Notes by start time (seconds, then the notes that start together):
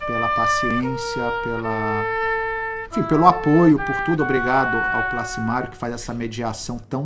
0.00 D5
0.83 A#4
1.62 A4
2.91 E4
3.30 A4
3.77 G4
4.17 F#4